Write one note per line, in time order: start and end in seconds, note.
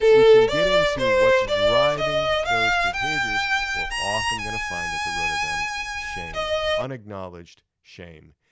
0.00 0.48 A4
0.48 0.96 D5
0.98 1.47 C5
1.47 1.96 D5
1.97 2.45 D#5
2.45 2.93 F5
2.93 3.90 G5
3.90 4.38 A#5
4.38 6.33 G#5
6.33 6.82 D#5